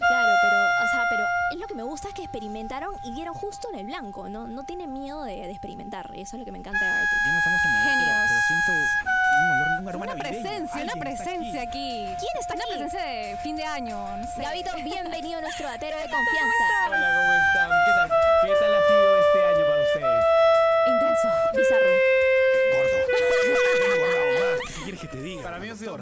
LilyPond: \new Staff \with { instrumentName = "clarinet" } { \time 4/4 \tempo 4 = 78 f''2 g''2~ | g''1~ | g''8. gis''2. fis''16~ | fis''8. f''2.~ f''16~ |
f''1~ | f''4 ais''4 g''4 f''8 e''8 | d''2 e''2 | c''2 b'2 | }